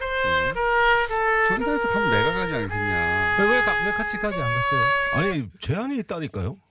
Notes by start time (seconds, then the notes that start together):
0.00 C5
0.55 A#4
1.09 A4
1.60 A#4
2.69 G#4
4.30 C#5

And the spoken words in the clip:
예. 정의당에서 가면 내가 가지 않겠냐. 왜, 왜, 가- 왜 같이 가지 안 갔어요? 아니 제한이 있다니까요.